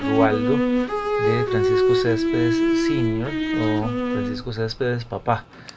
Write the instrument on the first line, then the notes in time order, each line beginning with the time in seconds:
viola
0.00 C#4
0.28 B3
0.87 G#4
1.47 F#4
2.04 E4
3.26 D#4
3.82 B3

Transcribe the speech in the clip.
Rualdo de Francisco Céspedes Senior o Francisco Céspedes Papá,